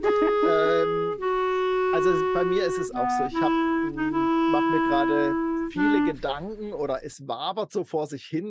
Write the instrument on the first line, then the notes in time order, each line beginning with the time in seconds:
clarinet
0.00 G#4
1.18 F#4
2.90 B3
3.31 E4
3.93 D#4
4.11 E4
5.73 D4